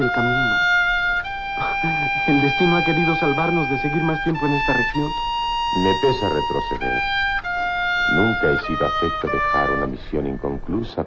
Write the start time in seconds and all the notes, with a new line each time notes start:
0.00 F5
1.23 G5
4.34 A5
4.93 A#5
6.80 G5
7.43 F5
8.62 D#5
9.25 D5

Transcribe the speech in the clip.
el camino. El destino ha querido salvarnos de seguir más tiempo en esta región. Me pesa retroceder. Nunca he sido afecto a dejar una misión inconclusa,